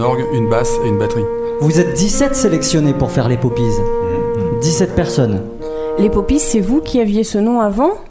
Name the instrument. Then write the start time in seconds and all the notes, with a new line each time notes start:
bassoon
0.00 A#3
2.09 C4
2.79 F3
3.48 A#3
4.87 A#2
5.57 D#3